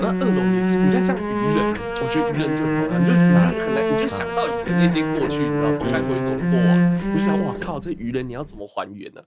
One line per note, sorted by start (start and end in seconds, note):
0.00 1.17 F#3
1.17 1.76 G#3
1.76 2.34 A#3
2.35 2.90 D#3
2.90 3.48 F3
3.50 4.07 A3
4.07 4.65 A#3
4.68 4.92 F3
4.92 5.22 D#3
5.26 5.80 D3
5.80 6.39 C3
6.41 6.99 F3
7.02 7.60 G3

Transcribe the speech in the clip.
那恶龙也是，你看像鱼人，我觉得鱼人就很重要。你就你就很难，你就想到以前那些过去，你知道不堪回首的过往，你就想哇靠，这鱼人你要怎么还原呢？